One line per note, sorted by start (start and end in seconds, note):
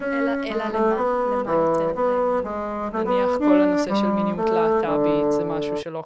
0.00 0.47 C#4
0.49 0.72 G#3
0.72 0.96 A3
0.96 1.44 B3
1.46 1.94 E3
1.94 2.43 B3
2.43 2.92 G#3
2.92 3.04 A3
3.04 3.39 B3
3.39 3.87 D4
3.88 4.36 G3
4.36 4.84 A3
4.84 5.81 D3